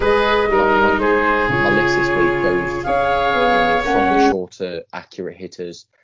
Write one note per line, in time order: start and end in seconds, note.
0.00 0.49 G#3
0.00 0.47 G#4
0.00 0.48 B4
0.00 0.99 D#5
0.49 0.98 G3
0.49 1.50 D#4
0.49 1.00 A#4
0.98 1.47 G#3
0.98 2.86 G#4
0.98 1.48 C5
1.48 2.85 C#3
1.48 2.84 F4
1.48 2.83 C#5
2.83 3.34 C#4
2.83 3.83 G#4
2.83 4.32 C#5
2.83 3.82 F5
3.34 3.83 B3
3.84 4.09 A#3
3.84 4.32 C#4
3.84 4.32 F#5
4.09 4.32 G#3